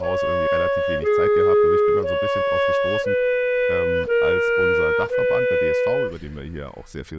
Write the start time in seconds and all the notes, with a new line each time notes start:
0.00 C#5
1.02 G#4
2.03 C#5
3.04 B4
4.07 A#4
5.09 B4